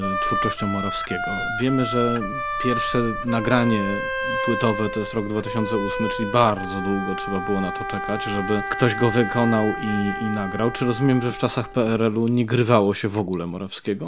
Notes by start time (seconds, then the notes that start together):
0.00 D5
0.56 E5
1.08 F5
1.65 E5
2.20 D5
3.26 C5
5.43 B4
6.55 G4